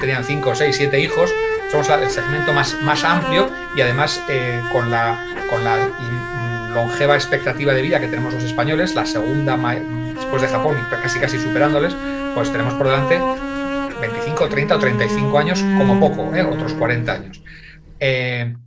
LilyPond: \new Staff \with { instrumentName = "cello" } { \time 4/4 \tempo 4 = 112 g'2 a'4 g'4 | f'4 dis'8 d'8 c'8 f'4.~ | f'2 g'4 f'4~ | f'2 dis'2~ |
dis'2. c'4 | f'4 dis'4 cis'2 | c'4 cis'4 ais4 gis4~ | gis4 g4 dis2 | }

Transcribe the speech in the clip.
tenían 5, 6, 7 hijos, somos el segmento más, más amplio y además eh, con, la, con la longeva expectativa de vida que tenemos los españoles, la segunda después de Japón y casi casi superándoles, pues tenemos por delante 25, 30 o 35 años como poco, ¿eh? otros 40 años. Eh,